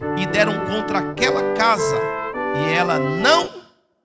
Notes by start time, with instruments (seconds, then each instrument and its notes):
0.00 tuba D3, trombone D4, horn F#4, trumpet A4
0.28 tuba E3
0.58 tuba F#3
0.85 tuba D3
1.15 tuba G3, trombone B3, horn D4, trumpet G4
1.74 tuba A3, trombone E4, horn A4, trumpet C5
2.33 tuba B3, trombone D4, horn G4, trumpet D5
2.87 trombone C4, tuba C4, trumpet E5
3.18 tuba B3, trombone D4